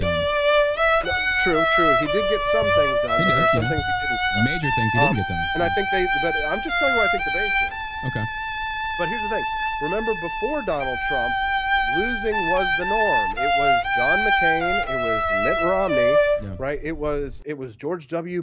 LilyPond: \new Staff \with { instrumentName = "violin" } { \time 4/4 \tempo 4 = 117 d''4. e''8 fis''4 e''4 | d''2 e''4 fis''4~ | fis''4 a''4 g''2~ | g''4 f''4 g''4 a''4~ |
a''1~ | a''4 g''2. | a''8 g''8 a''4 f''4 g''4~ | g''8 f''8 e''2 d''4 | }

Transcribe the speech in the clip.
done. No, true, true. He did get some things done, He but did, there are some yeah. things he didn't. get done. Major things he Um, didn't get done. And I think they, but I'm just telling you where I think the base is. okay. But here's the thing. Remember, before Donald Trump, losing was the norm. It was John McCain. It was Mitt Romney. Yeah. Right. It was it was George W.